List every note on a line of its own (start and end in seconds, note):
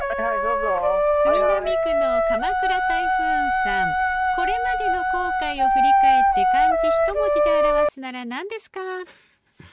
0.00 0.79 C#5
0.81 1.60 D5
1.63 2.38 E5
2.38 5.54 F#5
5.57 6.32 G5
6.32 6.71 F#5
6.71 7.10 E5
7.14 7.89 D5